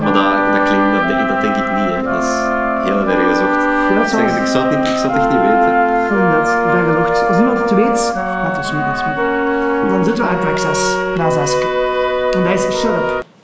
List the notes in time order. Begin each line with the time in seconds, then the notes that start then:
0.00 B3 D4 G4 D5
1.01 C4 E5
2.03 A3 F4 D5
3.04 B3 D4 G4
4.09 C4 D#5
5.08 A3 F4 F5
6.10 A#3 D5
8.14 F#3 F#4 C#5
8.62 G#3 B3
9.15 A#3 C#4
10.18 F#3 F#4 A#4
11.19 B3 B4 D#5
12.72 A#4